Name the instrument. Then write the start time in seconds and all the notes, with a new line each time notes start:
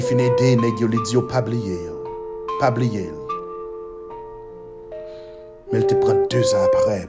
horn
0.00 B4
0.62 A4
5.67 G4
6.30 C5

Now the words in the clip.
finit d'aider, il dit, pas oublier, pas oublier. Mais il te prend deux ans après